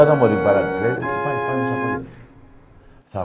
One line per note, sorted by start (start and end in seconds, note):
0.00 0.50 A#3
0.00 1.00 C#4
0.00 1.01 A#4
0.00 1.00 F#5
0.52 1.01 F#3
1.00 1.50 C#4
1.00 2.01 F4
1.00 2.02 G#4
1.00 2.00 G#5
1.50 2.00 C4